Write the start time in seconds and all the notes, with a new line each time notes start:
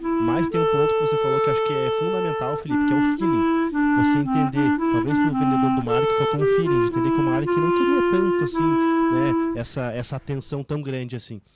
0.00 E4
0.50 A4
2.67 D4
3.17 E4
3.70 D4
4.23 C4
4.53 D4
4.77 E4
5.06 D4
5.29 C4
5.85 A4
6.38 G4
6.63 F4
6.90 E4
7.44 F4
8.51 E4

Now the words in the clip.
mas tem um ponto que você falou que acho que é fundamental, Felipe, que é o feeling você entender, talvez para o vendedor do Mark faltou um feeling de entender que o Mark não queria tanto assim, né, essa, essa atenção tão grande assim.